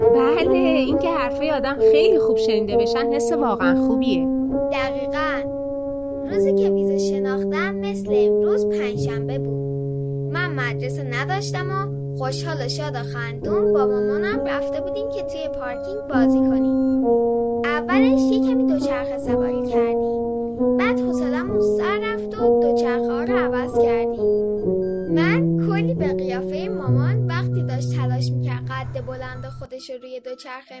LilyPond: \new Staff \with { instrumentName = "tuba" } { \time 4/4 \tempo 4 = 67 ais8 c'8 cis'4 a4 ais4 | c'4 cis'2 g4~ | g4 gis4 cis2~ | cis2. gis4 |
cis'2 c'4 ais4 | c'4 cis'8 b8 ais4 b4 | gis4 ais4 b8 ais8 gis8 fis8 | e4 fis4 b,2 | }